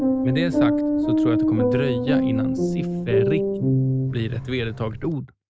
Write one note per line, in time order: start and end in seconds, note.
0.00 0.51 C4
0.53 1.02 D4
1.02 1.54 D#4
1.57 2.06 B3
2.06 2.57 C4
2.57 3.08 F3
3.09 3.60 G3
3.60 4.11 C3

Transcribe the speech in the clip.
Med det sagt så tror jag att det kommer dröja innan sifferrikt blir ett vedertaget ord.